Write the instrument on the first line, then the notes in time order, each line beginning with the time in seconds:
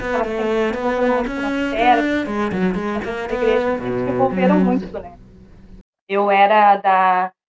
cello
0.00 B3
0.24 A3
0.74 B3
1.27 C#4
1.79 D4
2.26 G#3
2.52 F#3
2.74 G#3
3.04 A#3
3.29 B3
3.79 B2
4.31 F#3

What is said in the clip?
Porque ela sempre se envolveu muito nas servas, em tudo que tinha dentro da igreja, e sempre se envolveram muito, né? Eu era da